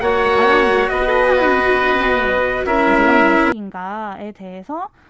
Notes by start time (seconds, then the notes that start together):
0.00 A#3 F#4 C#5 F#5
0.89 B3 B4 D#5
2.65 C#4 E4 A#4 E5